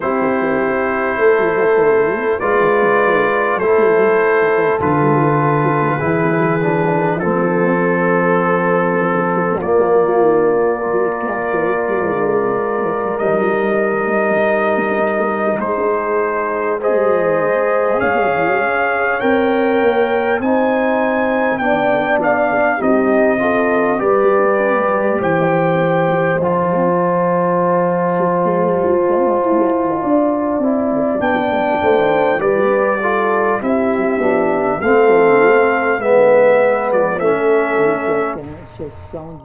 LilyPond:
<<
  \new Staff \with { instrumentName = "trumpet" } { \time 4/4 \tempo 4 = 50 c''2 d''4 c''4 | b'2 a'2 | d''2. dis''4~ | dis''4 c''4 dis''4 f''4 |
g''4 gis''4 g''8 f''8 dis''4 | d''4 g''4 a''2~ | a''2 g''4 d''4 | e''4 f''4 e''8. d''16 e''4 | }
  \new Staff \with { instrumentName = "horn" } { \time 4/4 g'4 a'4 b'4 a'4~ | a'4 gis'4 a'2 | f'4 ais'2.~ | ais'4 gis'4 c''4 cis''4~ |
cis''4 c''4 d''4 g'8 a'8 | b'4 c''2.~ | c''4 d''4. c''8 b'8 a'8 | g'4 a'4 b'4 a'4 | }
  \new Staff \with { instrumentName = "trombone" } { \time 4/4 e'2 f'4 e'4 | f'4 e'8 d'8 c'2 | ais4 f'2 dis'4~ | dis'2 gis'2 |
ais'4 dis'4 d'4 dis'8 f'8 | g'2 f'2~ | f'4. e'8 d'4 g'8 f'8 | e'8 d'8 c'4 b4 cis'4 | }
  \new Staff \with { instrumentName = "tuba" } { \time 4/4 c'4 a4 gis4 a4 | d4 e4 f2 | ais2 gis4 g4~ | g4 gis2 cis'4 |
c'8 ais8 c'4 b4 c'4 | g4 e4 f2 | f'8 e'8 d'8 c'8 b8 a8 g4 | c'8 b8 a4 gis4 a4 | }
>>